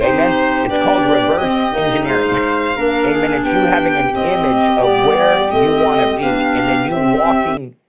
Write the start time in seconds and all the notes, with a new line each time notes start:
0.00 C4 D#4 G4 C5
0.68 B3 D4 D5
1.38 C4 D#5
1.72 A#3 D#4
2.04 G#3 C5 F5
2.76 A#3 D4 A#4
3.11 G#4
3.44 B3 G4 G5
4.11 C4 D#5
4.81 G3 B3 D5
5.50 A3 C4 D#5
6.21 B3 D4 F5
6.88 C4 E5